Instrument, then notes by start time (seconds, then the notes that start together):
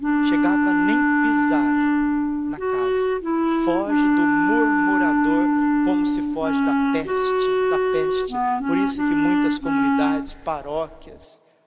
clarinet
0.00 D4
2.57 F#4
3.21 E4
3.84 D4
6.39 C#4
7.04 F#4
8.28 B3
8.59 C#4
8.94 D4
9.60 C#4